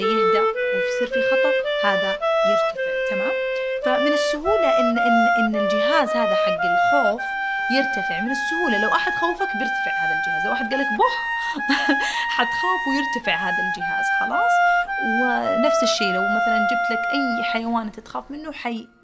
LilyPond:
\new Staff \with { instrumentName = "clarinet" } { \time 4/4 \tempo 4 = 109 a'4 b'4 c''4 d''4 | e''4 c''2 d''4 | e''4 f''4 d''4 dis''4 | f''4 g''2 gis''4~ |
gis''4 g''2~ g''8 gis''8 | ais''4 gis''4 ais''2 | gis''4 g''4 f''4 g''4 | e''4 f''2. | }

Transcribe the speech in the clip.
يهدى ويصير في خطر هذا يرتفع تمام؟ فمن السهولة إن إن إن الجهاز هذا حق الخوف يرتفع. من السهولة لو أحد خوفك بيرتفع هذا الجهاز. لو أحد قالك بوح حتخاف ويرتفع هذا الجهاز خلاص؟ ونفس الشيء لو مثلا جبت لك أي حيوان أنت تخاف منه حي